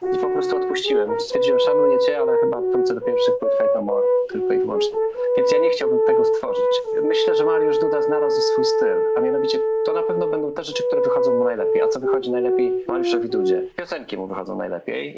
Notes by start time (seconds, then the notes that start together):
0.02 F#4
0.84 G#4
1.07 A#4
1.30 B4
2.16 A#4
2.55 F#4
3.01 B4
3.40 C#5
3.86 B4
4.30 F#4
4.69 G#4
4.92 A4
5.14 B4
5.79 A4
6.45 B4
6.84 A4
10.70 B4
11.56 A4
12.01 G4
12.21 F#4
12.86 F4
13.29 F#4